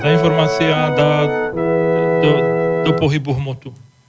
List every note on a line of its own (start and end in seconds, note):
0.00 0.74 A3
0.00 0.77 E4
0.00 0.76 C#5
0.00 1.52 F#5
0.74 1.50 B3
0.74 1.52 D#4
0.74 1.14 B4
1.14 1.52 A4
1.52 3.03 E3
1.52 3.03 B3
1.52 3.03 G#4
1.52 3.03 E5